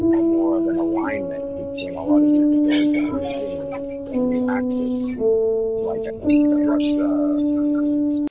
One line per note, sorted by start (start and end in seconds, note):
0.00 1.02 E4
1.02 2.05 C#4
2.05 3.08 D4
3.11 4.12 C#4
4.12 5.16 B3
5.18 6.21 A3
6.24 8.28 D4